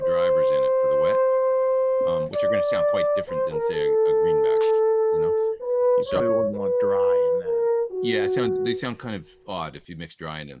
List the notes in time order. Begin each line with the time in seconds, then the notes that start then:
0.00 C5
2.32 D5
3.27 C5
3.52 A#4
3.73 A4
5.60 B4
6.05 C#5
6.53 B4
7.44 A#4
7.90 F#4